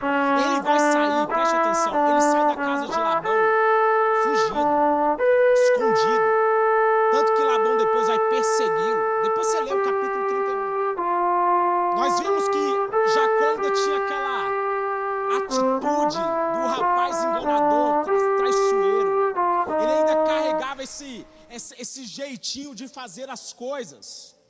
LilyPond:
\new Staff \with { instrumentName = "trombone" } { \time 4/4 \tempo 4 = 93 cis'4 d'4 e'4 d'4 | cis'8 e'8 a'2 d'4 | b'4 a'2.~ | a'2. g'4~ |
g'4 f'2 g'4 | a'4 g'2. | c'8 d'8 e'4 f'8 e'8 d'4 | g'2 f'8 dis'4. | }